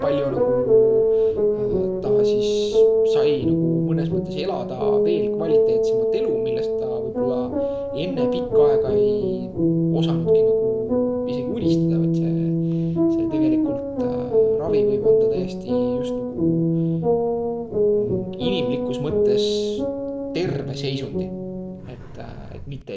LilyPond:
\new Staff \with { instrumentName = "tuba" } { \time 4/4 \tempo 4 = 88 cis'8 b8 a4 gis8 fis8 gis4 | a4 e4 fis4 gis4 | a2~ a8 b8 cis'4 | b8 a8 gis8 fis8 e4 a4 |
b4 e2 e'8 dis'8 | cis'8 b8 a8 gis8 a8 fis8 b4 | e4 ais4 gis8 fis8 b4 | gis4 cis'4 cis4 fis4 | }